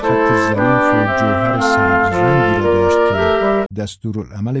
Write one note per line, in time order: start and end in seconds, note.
0.00 0.52 A3
0.00 0.53 E4
0.00 0.54 A4
0.00 0.54 C5
0.53 1.06 B3
0.53 1.05 D4
0.53 1.58 G4
0.53 1.06 D5
1.05 2.09 C4
1.05 1.58 C4
1.05 1.56 E5
1.56 2.10 A3
1.56 2.10 F4
1.56 2.60 F5
2.10 2.61 F3
2.10 3.13 F4
2.10 2.62 A4
2.61 3.14 A#3
2.61 3.66 A#4
2.61 3.12 D5
3.12 3.39 A3
3.12 3.65 G4
3.12 3.65 E5
3.39 3.65 G3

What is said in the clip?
خط ظریف و جوهر سبز رنگی را داشت که دستورالعمل